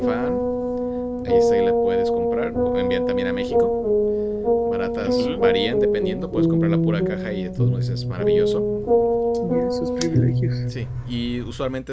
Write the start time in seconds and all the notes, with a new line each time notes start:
0.00 B3
1.27 A#3
2.54 B3
3.51 A#3
3.82 G#3
4.44 A#3
5.06 B3
5.39 A#3
5.71 G#3
6.00 F#3
6.34 E3
6.97 F#3
7.57 B2
8.19 G#3
8.87 A#3
9.48 B3
10.14 B2